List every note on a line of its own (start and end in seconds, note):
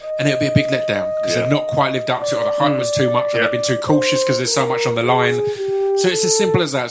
0.00 2.20 D#5
2.20 3.86 D5
3.87 4.42 C5
4.44 4.99 A#4
4.99 5.55 G#4
5.55 6.10 G4
6.10 6.63 A4